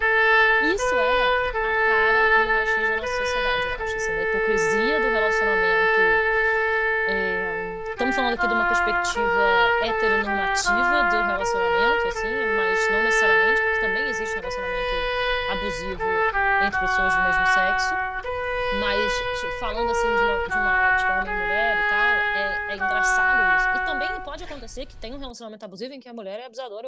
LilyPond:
\new Staff \with { instrumentName = "oboe" } { \time 4/4 \tempo 4 = 79 a'4 b'4 a'2 | b'4 a'2.~ | a'2~ a'8 g'8 f'4 | ais'4 a'8 g'8 f'4 ais'4 |
a'2. b'4~ | b'4 a'8 g'8 fis'2 | b'2 ais'4 fis'4 | gis'2 fis'2 | }